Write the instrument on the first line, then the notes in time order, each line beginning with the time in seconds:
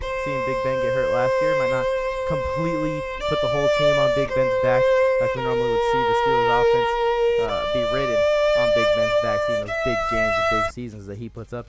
violin
0.01 C5
3.20 D5
4.29 C5
5.36 A#4
7.49 D5
9.67 E5